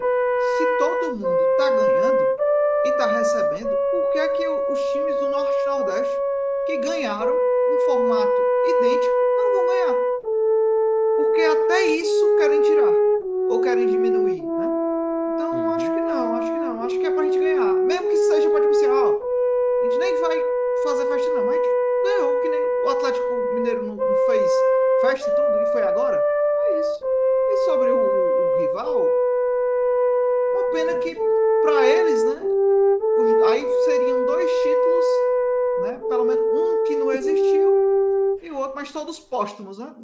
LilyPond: \new Staff \with { instrumentName = "horn" } { \time 4/4 \tempo 4 = 50 b'4 c''4 d''4 cis''4~ | cis''2 b'2~ | b'8 a'4. gis'4 fis'4 | e'2 fis'4 gis'4 |
b'1 | c''4 d''4. c''4. | b'2 a'4 g'8 a'8 | b'2 a'4 g'4 | }